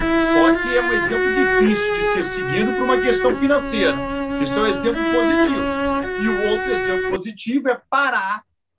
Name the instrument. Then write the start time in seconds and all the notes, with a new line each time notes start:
cello
0.00 E4
0.54 F4
1.10 F#4
1.66 G#4
2.19 F#4
3.31 C#4
4.93 E4
5.47 C#4
6.03 F#4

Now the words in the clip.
Só que é um exemplo difícil de ser seguido por uma questão financeira. Esse é um exemplo positivo. E o outro exemplo positivo é parar,